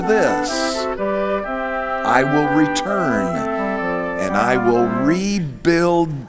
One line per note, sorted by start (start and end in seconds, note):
0.00 0.24 A3
0.00 0.25 C4
0.00 0.48 A4
0.00 0.47 F#5
0.24 0.48 B3
0.24 0.49 D4
0.47 0.96 C4
0.47 0.73 E4
0.47 0.71 G4
0.47 0.94 E5
0.73 0.97 F#4
0.73 0.96 A4
0.96 1.44 G3
0.96 1.44 G4
0.96 1.42 B4
0.96 1.45 D5
1.42 2.38 C4
1.42 2.39 C4
1.42 3.31 G4
1.42 2.39 E5
2.38 2.85 B3
2.38 2.83 D4
2.38 2.86 G5
2.83 4.25 C4
2.83 3.07 C4
2.83 3.77 E5
3.07 3.31 B3
3.33 3.56 A3
3.33 4.27 A4
3.56 3.80 G3
3.77 4.27 F3
3.77 4.71 D5
4.25 4.75 G3
4.25 4.72 B3
4.25 4.50 G4
4.53 4.73 F4
4.71 5.23 C3
4.71 5.23 G3
4.71 5.20 E4
4.71 5.19 C5